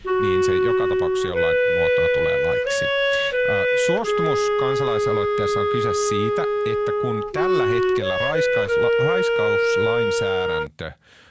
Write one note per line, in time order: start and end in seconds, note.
0.04 1.33 F#4
1.33 2.65 B4
2.65 3.32 C#5
3.32 3.98 B4
4.02 7.33 G#4
7.33 8.00 F#4
8.00 8.33 C#5
8.33 8.67 B4
8.67 10.67 A#4